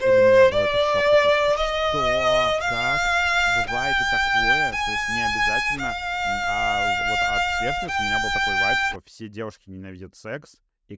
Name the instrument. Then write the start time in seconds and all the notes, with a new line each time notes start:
violin
0.00 C5
0.51 D5
1.56 D#5
2.61 F5
3.67 G5
4.72 G#5
5.78 F5
7.88 G5